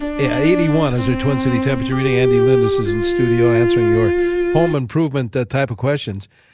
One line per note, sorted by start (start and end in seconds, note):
0.00 0.93 D4
0.96 1.90 C4
1.90 2.85 G4
2.85 4.75 F4